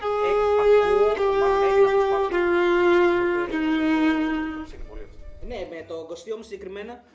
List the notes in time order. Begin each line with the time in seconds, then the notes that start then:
0.00 G#4
1.17 G4
2.31 F4
3.50 D#4